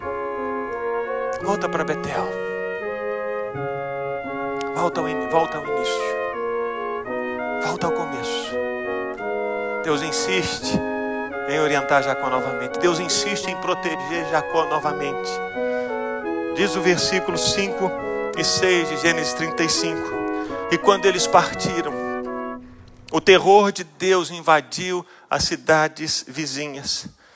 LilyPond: <<
  \new Staff \with { instrumentName = "trumpet" } { \time 4/4 \tempo 4 = 85 cis''2. dis''4~ | dis''4 f''2 dis''4 | f''8 dis''8 cis''4 dis''8 f''8 fis''4 | dis''4 f''4 fis''4 gis''4 |
f''2 fis''4 ais''4 | gis''4 fis''2 gis''4~ | gis''4 fis''8 e''8 dis''8 e''8 dis''8 cis''8 | b'4 cis''8 dis''8 e''4 d''8 cis''8 | }
  \new Staff \with { instrumentName = "horn" } { \time 4/4 gis'4 ais'8 c''8 cis''2 | c''4 cis''4 gis'4 a'8 ais'8 | c''4 ais'8 gis'8 fis'8 gis'8 ais'4 | fis'4 b'4 ais'4 gis'4 |
cis''1 | b'4 ais'4 dis''8 cis''8 b'4 | e''8 dis''8 cis''8 b'8 ais'4 b'8 ais'8 | gis'4 ais'8 b'8 cis''8 ais'8 fis'4 | }
  \new Staff \with { instrumentName = "trombone" } { \time 4/4 f'4. fis'8 gis'4 ais'4 | gis'2 cis'4 fis'4 | f'2 dis'4 cis'4 | b8 cis'8 dis'4 cis'4 dis'4 |
gis'2 cis'4 fis'4~ | fis'8 f'8 fis'4 b'8 a'8 gis'8 fis'8 | gis'4 cis'4 fis'2 | gis'8 fis'8 e'8 dis'8 cis'8 fis'4 e'8 | }
  \new Staff \with { instrumentName = "tuba" } { \time 4/4 cis'8 c'8 ais4 f4 fis4 | gis4 cis4 cis'4 c'8 ais8 | a4 ais4 b4 ais4 | b8 ais8 gis4 ais4 c'4 |
cis'4. b8 ais8 gis8 fis4 | cis'4 fis4 b4 e'8 dis'8 | cis'8 b8 ais8 gis8 fis4 b4 | e'8 dis'8 cis'8 b8 ais8 fis8 b4 | }
>>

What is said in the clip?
Volta para Betel, volta ao, volta ao início, volta ao começo. Deus insiste em orientar Jacó novamente, Deus insiste em proteger Jacó novamente. Diz o versículo 5 e 6 de Gênesis 35. E quando eles partiram, o terror de Deus invadiu as cidades vizinhas